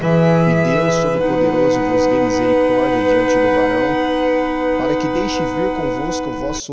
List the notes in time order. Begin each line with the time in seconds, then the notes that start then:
0.00 E3 G#4 B4 E5
1.18 B3 D#4 F#5